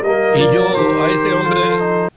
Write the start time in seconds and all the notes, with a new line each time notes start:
0.00 G3 A#3 A#4 D#5
0.37 F3 D5
0.74 D#3 G4 C5
1.43 F3 F4 A4
1.79 D#4